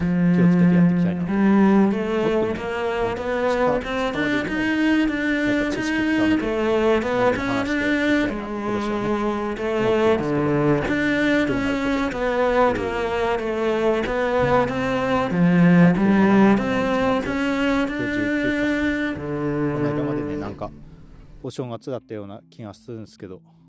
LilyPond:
\new Staff \with { instrumentName = "cello" } { \time 4/4 \tempo 4 = 94 f2 g4 a4 | ais4 b4 c'8 d'8 dis'4 | d'4 dis'4 a4 b8 cis'8 | d'4 gis2 a4 |
d4 d'4 cis'4 b4 | ais4 a4 b4 c'4 | f4 g4 c'4 cis'4 | d'2 d2 | }